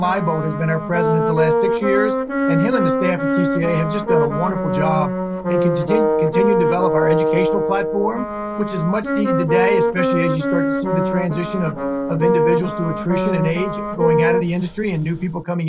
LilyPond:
\new Staff \with { instrumentName = "bassoon" } { \time 4/4 \tempo 4 = 133 gis2 a4 ais4 | c'4 cis'4 c'4 cis'4 | gis4 ais8 gis8 fis2 | f4 dis4 ais4 dis4~ |
dis2 gis2 | cis'8 c'8 ais4 c'4 cis'4 | fis4 gis4 cis4 ais4 | gis4 fis4 gis4 ais4 | }